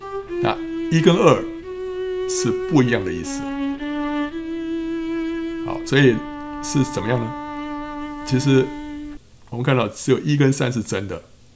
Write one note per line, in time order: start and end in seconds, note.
0.00 0.27 G4
0.28 0.55 F4
0.55 1.63 E4
1.63 3.23 F#4
3.23 3.77 C#4
3.79 4.31 D4
4.31 5.93 E4
5.95 9.17 D4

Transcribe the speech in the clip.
那一跟二是不一样的意思。好，所以是怎么样呢？其实我们看到只有一跟三是真的，